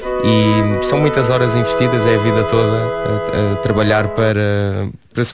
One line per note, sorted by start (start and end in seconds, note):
0.00 0.67 B3
0.00 0.35 F#4
0.00 4.31 B4
0.00 1.32 D#5
0.35 0.67 E4
0.67 1.32 B2
0.67 0.98 F#4
0.98 1.31 A4
1.32 3.65 E3
1.32 4.31 G#4
1.32 4.31 E5
3.68 4.31 G#3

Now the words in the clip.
e são muitas horas investidas, é a vida toda a, a trabalhar para, para se